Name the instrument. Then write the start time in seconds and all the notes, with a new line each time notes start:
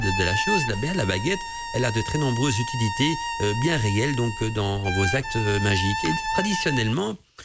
violin
0.00 A5
0.72 A#5
4.84 G5
5.23 A5